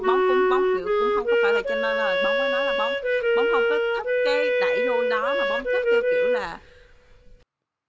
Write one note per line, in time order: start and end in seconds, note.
0.00 0.80 F#4
0.82 1.22 G#4
1.24 1.64 A#4
1.64 3.03 C#5
3.03 3.21 B4
3.21 4.01 A#4
4.04 5.22 B4
5.22 5.62 C#5
5.65 5.84 B4
5.84 6.02 A#4
6.02 6.42 B4